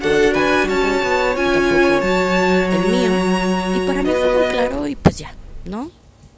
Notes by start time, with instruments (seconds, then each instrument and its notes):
0.00 cello D4, viola F#4, violin A4 F#5
0.33 violin B4 G#5
0.68 cello C#4, violin C#5 A5
1.03 cello B3
1.35 cello C#4, viola F4, violin G#5
2.00 cello F#3, viola F#4, violin A5
2.70 violin A#5
4.04 cello B3, violin B4 D#5